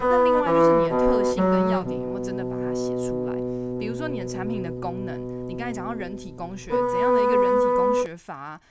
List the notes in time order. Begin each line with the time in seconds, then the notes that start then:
0.00 B3
0.45 E3
0.89 B2
1.37 F#3
1.81 B2
6.69 B3